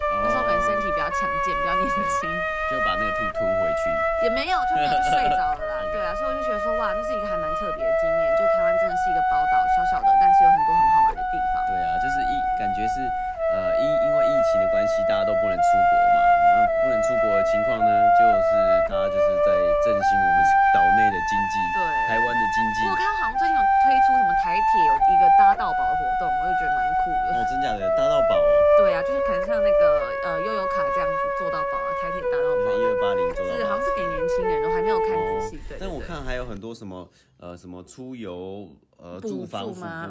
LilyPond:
\new Staff \with { instrumentName = "flute" } { \time 4/4 \tempo 4 = 54 d''4 cis''4 dis''4 e''4 | fis''4 dis''2 e''4 | fis''4 g''8 a''8 fis''2 | e''2 f''4 e''4 |
f''8 e''8 d''4 g''4 a''4~ | a''4 g''4 a''8 g''8 fis''4~ | fis''4 e''8 d''8 cis''8 d''8 cis''4~ | cis''4 b'4 cis''8. b'16 a'4 | }